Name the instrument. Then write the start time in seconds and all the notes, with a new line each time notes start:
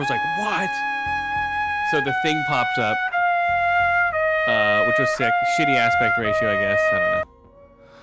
trumpet
0.00 G#5
2.06 F#5
3.12 F5
4.12 D#5
5.19 F5
6.23 D#5